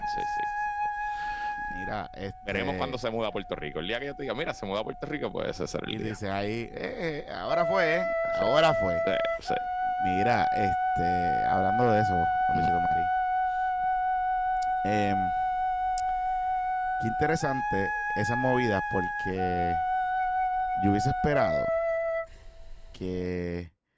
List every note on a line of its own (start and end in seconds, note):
0.00 1.93 G#5
1.93 7.45 F#5
7.45 9.39 E5
9.44 17.39 F#5
17.39 19.32 G#5
19.35 21.29 F#5
21.29 22.26 E5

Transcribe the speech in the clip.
Sí, sí. Mira, este... veremos cuando se muda a Puerto Rico. El día que yo te diga, mira, se muda a Puerto Rico, puede ser el y dice ahí, eh, eh, ahora fue, ahora fue. Sí, Mira, este, hablando de eso, Luisito Mari. Em, qué interesante esa movida porque yo hubiese esperado que